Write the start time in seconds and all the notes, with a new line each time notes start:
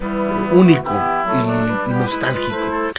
0.00 E3 G3 B3 E4
0.61 A3 F#4
0.84 B3 E4 G4
1.23 F#3 A3 A4
1.46 D4
1.67 G3 B4
1.88 B3 G4
2.08 G#3 E4 B4
2.31 F4
2.48 A3 E4 C5
2.71 A4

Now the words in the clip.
eh, único y, y nostálgico.